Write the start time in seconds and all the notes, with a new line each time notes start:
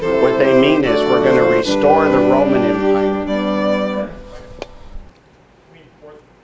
0.00 C3 E4 A4 C5
0.42 G4
0.82 D3 A3 F#4 D5
1.24 C5
1.63 G2 G3 D4 B4
2.46 G4
3.26 G3 B3 D5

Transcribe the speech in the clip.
What they mean is we're going to restore the Roman Empire. Yeah. We mean fourth,